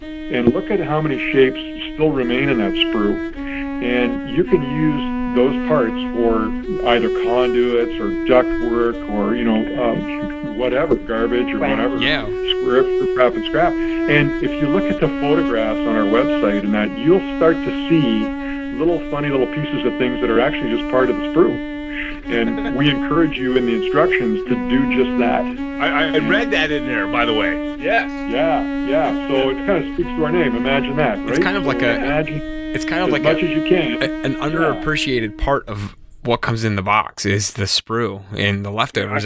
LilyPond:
\new Staff \with { instrumentName = "viola" } { \time 4/4 \tempo 4 = 54 dis'2 e'4 cis'4 | b2 fis'4 e'4 | d'2 cis'4 fis'4 | e'4 d'8 cis'8 d'4 cis'4~ |
cis'4 d'2. | cis'4 fis'4 b4 cis'4 | d'4 cis'2 b4 | cis'4 dis'2. | }